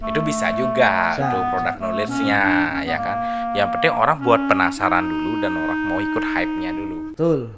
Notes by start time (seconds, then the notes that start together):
0.01 A3
1.18 B3
1.78 A3
2.08 C#4
2.38 D4
2.69 C#4
2.85 B3
2.96 A#3
4.16 C#4
4.76 D#4